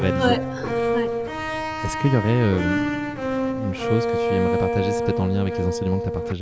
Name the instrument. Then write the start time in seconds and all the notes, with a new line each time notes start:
double bass
0.00 C4
0.66 A#3
1.26 D#4
2.56 D4
3.16 C4
3.78 A#3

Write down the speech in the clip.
réaliser. Ouais, ouais. Est-ce qu'il y aurait euh, une chose que tu aimerais partager? C'est peut-être en lien avec les enseignements que tu as partagés